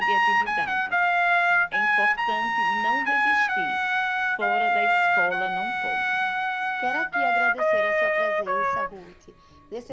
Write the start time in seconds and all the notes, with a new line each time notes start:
0.00 A#5
0.45 G#5
0.66 F#5
0.90 F5
1.71 G#5
2.17 A#5
3.05 G#5
3.48 F#5
4.40 F5
5.30 F#5
7.12 F5
7.58 D#5
8.46 C#5